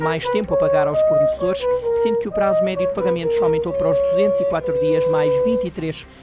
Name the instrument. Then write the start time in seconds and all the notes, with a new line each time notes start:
horn
0.00 A#4
0.23 B4
0.48 C#5
0.91 D#5
1.37 C#5
1.59 B4
1.82 A#4
2.30 D#5
2.73 C#5
2.98 B4
3.21 A#4
3.67 C#5
4.60 B4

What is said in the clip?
mais tempo a pagar aos fornecedores, sendo que o prazo médio de pagamentos aumentou para os 204 dias, mais 23